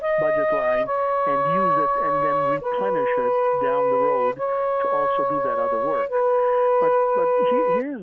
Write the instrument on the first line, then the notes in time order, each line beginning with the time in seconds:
saxophone
0.00 D#5
0.85 C#5
2.60 B4
4.36 C#5
6.09 B4